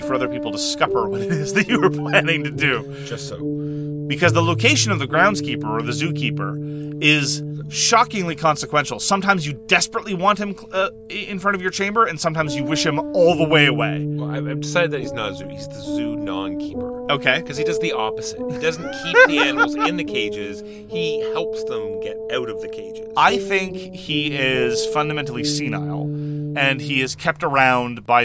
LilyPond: \new Staff \with { instrumentName = "tuba" } { \time 4/4 \tempo 4 = 71 d'4 g4 d4 cis4 | d4 a,4 d2~ | d4 a2.~ | a2~ a8. d'4 d16~ |
d4.~ d16 cis'4 d'4 b16~ | b8. a4 b8 cis'8 d'4 gis16~ | gis8. a2~ a8. g8 | fis8 d8 a4 d2 | }